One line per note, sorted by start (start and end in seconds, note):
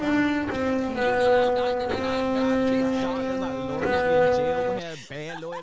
0.00 0.48 D4
0.50 0.96 C4
0.96 1.91 B3
1.92 3.83 C4
3.84 4.79 B3